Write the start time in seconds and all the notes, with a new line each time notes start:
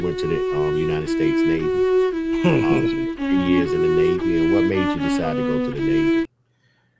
0.00 F#4
1.06 E4
1.60 F#4
2.12 E4
3.17 C#4
3.65 F#4
4.20 E4
4.73 D4
4.98 C#4
5.21 B3
5.78 E4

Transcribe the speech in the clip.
went to the um, United States Navy. Um, three years in the Navy, and what made you decide to go to the Navy?